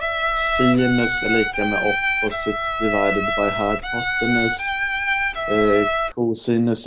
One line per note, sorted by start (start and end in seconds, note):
0.00 0.76 E5
0.78 1.53 F#5
1.53 2.29 G5
2.30 3.82 E5
3.82 4.58 F#5
4.58 5.34 G5
5.34 6.10 E5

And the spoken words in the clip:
sinus är lika med opposite divided by hypotenuse. Eh, cosinus